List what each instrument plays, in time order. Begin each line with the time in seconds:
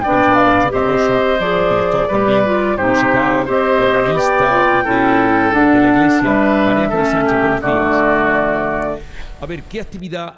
0.00 bassoon B3, clarinet D4, oboe D5, flute G5
0.34 flute F5
0.68 bassoon C4, clarinet G4, oboe C5, flute D#5
1.39 bassoon F3, clarinet G#4, flute D5
2.07 bassoon G3, clarinet G4, oboe B4
2.45 clarinet F4
2.76 bassoon C3, clarinet D#4, oboe G4, flute C5
3.45 bassoon C4, clarinet G4, oboe C5, flute D#5
4.13 bassoon B3, oboe D5, flute G5
4.50 clarinet F4
4.84 bassoon C#4, clarinet E4, oboe A4
5.52 bassoon D4, clarinet D4, flute F#5
6.23 bassoon G3, oboe B4, flute E5
6.89 bassoon A3, clarinet C#4, oboe A4
7.25 oboe G4
7.61 bassoon D3, clarinet A3, oboe F#4, flute D5